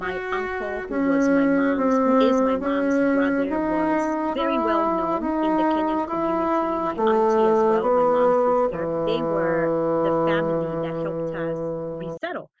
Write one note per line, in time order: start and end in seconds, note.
0.01 0.88 F#4
0.89 1.76 C#4
1.76 2.59 C4
2.59 3.46 C#4
3.49 4.36 D#4
4.37 5.21 E4
5.21 6.08 D#4
6.08 6.94 E4
6.96 7.81 A3
7.81 8.68 B3
8.72 12.17 E3